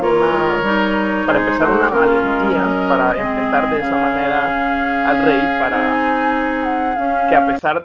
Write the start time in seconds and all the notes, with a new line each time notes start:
0.00 A#3 F4 A#4 C#5
0.31 G#3
0.62 G3 D#4
1.27 G#3 G#4 C5
1.58 A3 F#4
1.90 A#3 C#4 F4 A#4
2.22 G#3
2.51 F#3 A#4 D#5
3.16 G#3 C4 G#4
3.77 C#3 C#4 F5
5.06 C#4
5.68 C4 D#4 G#5
6.63 F#5
6.95 C#4 F5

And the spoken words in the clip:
una, para empezar, una valentía para enfrentar de esa manera al rey, para que a pesar